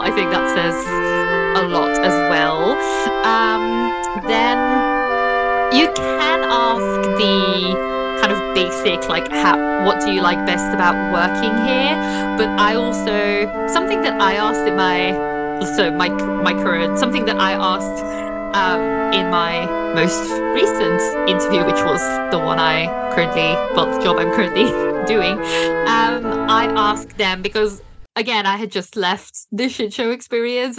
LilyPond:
<<
  \new Staff \with { instrumentName = "flute" } { \time 4/4 \tempo 4 = 71 c''2 f''4 g''4 | a''4 g''4 f''4 e''4 | d''4 e''2 fis''4 | g''2. e''4~ |
e''4 fis''2 d''4~ | d''4 e''2. | c''4 d''4 e''4. d''8 | c''4 b'8 c''16 d''16 b'4 a'4 | }
  \new Staff \with { instrumentName = "oboe" } { \time 4/4 g'4 a'4 d''4 c''4~ | c''4 d''2 c''4 | b'4 c''4. b'8 a'4 | b'1 |
a'2. b'4~ | b'2 a'4 b'4 | a'4. g'4 a'8 b'4~ | b'8 a'4 gis'16 fis'16 gis'4 e'4 | }
  \new Staff \with { instrumentName = "clarinet" } { \time 4/4 e'4 f'8 g'8 a'4 g'4 | f'4 d'4 g'2~ | g'2. d'4~ | d'1 |
cis'4 d'2.~ | d'2 cis'4 b16 e'8.~ | e'4 d'4 c'4 b4 | c'8 e'8 f'8 b8 e'8 d'8 cis'4 | }
  \new Staff \with { instrumentName = "bassoon" } { \time 4/4 c'4 f4 d'4 e'4 | f'4 b2 c'4 | g4 c'2 d'4 | g1 |
a4 d2 g4~ | g4~ g16 gis8. a4 gis4 | a4 b4 c'4 gis4 | a4 d4 e4 a,4 | }
>>